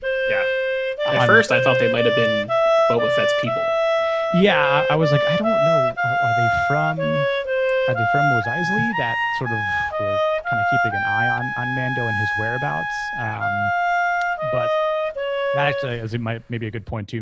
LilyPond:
\new Staff \with { instrumentName = "clarinet" } { \time 4/4 \tempo 4 = 121 c''2 d''4 c''4 | d''4 e''4 d''4 e''4~ | e''4 c''4 d''4 e''4 | f''2 cis''4 c''4 |
f''4 gis''4 ais''4 gis''4 | dis''4 f''4 g''4 gis''4~ | gis''2. f''4~ | f''4 dis''4. cis''4. | }